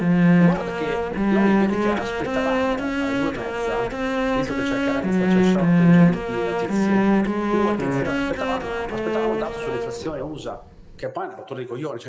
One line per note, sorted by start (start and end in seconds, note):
0.00 0.55 F3
0.55 1.11 A#3
1.16 1.69 G3
1.69 1.97 G#3
1.98 2.25 A#3
2.25 2.79 C4
2.79 3.34 C#4
3.35 3.90 A#3
3.90 4.46 C4
4.48 5.03 C#4
5.03 5.58 F#3
5.60 6.13 F3
6.13 6.68 A#3
6.69 7.24 G3
7.26 7.79 G#3
7.79 8.05 C#3
8.05 8.33 C#4
8.36 8.61 C4
8.61 8.89 A#3
8.89 9.44 A3
9.44 10.00 A#3